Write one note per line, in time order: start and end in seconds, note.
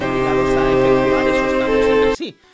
0.00 1.09 C3
0.00 2.15 D#4
0.00 1.62 G4
0.00 2.15 C5
1.10 2.15 C4
1.65 2.15 A4